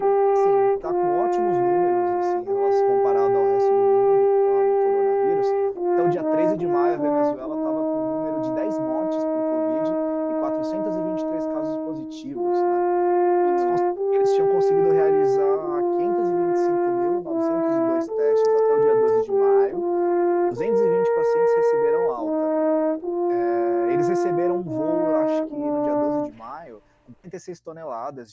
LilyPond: \new Staff \with { instrumentName = "horn" } { \time 4/4 \tempo 4 = 73 g'4 f'2 g'4~ | g'2. f'8 dis'8 | f'8 d'8 dis'2.~ | dis'2. f'4~ |
f'4 g'2 f'4~ | f'4 e'4 a'4. g'8 | f'4 ais'2 dis'4 | f'2 dis'4 d'4 | }